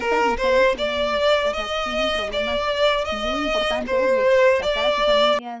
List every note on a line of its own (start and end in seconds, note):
0.00 0.36 A#4
0.37 0.75 C5
0.78 1.53 D5
1.53 2.30 D#5
2.32 3.04 D5
3.04 3.81 D#5
3.86 4.62 C5
4.62 5.39 D5